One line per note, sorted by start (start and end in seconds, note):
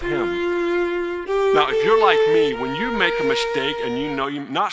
0.02 1.26 F4
1.26 1.68 G4
1.69 2.51 A4
2.51 4.20 A#4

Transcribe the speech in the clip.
Him. Now, if you're like me, when you make a mistake and you know you, not